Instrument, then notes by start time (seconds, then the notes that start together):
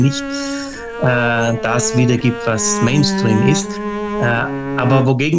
cello
0.00 C#4
0.74 A#3
1.46 A3
2.19 A#3
2.54 G#3
2.90 G3
3.62 G#3
4.35 C#3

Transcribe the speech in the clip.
nicht äh, das wiedergibt, was Mainstream ist. Äh, aber wogegen